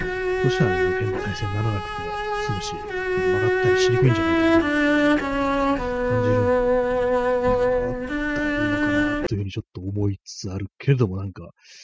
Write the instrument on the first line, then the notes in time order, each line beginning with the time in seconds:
cello
0.00 F#4
1.17 G#4
2.88 F#4
4.07 E4
4.61 D4
5.19 C#4
5.77 B3
8.08 D4